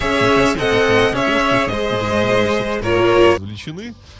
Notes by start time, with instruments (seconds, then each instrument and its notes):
0.00 cello C#4, viola G#4, violin C#5 E5
0.56 cello C4, viola A4, violin D#5 F#5
1.12 cello C#4, viola G#4, violin C#5 E5
1.67 cello G#3, violin C5 D#5
2.81 cello A#3, viola F4, violin A#4 C#5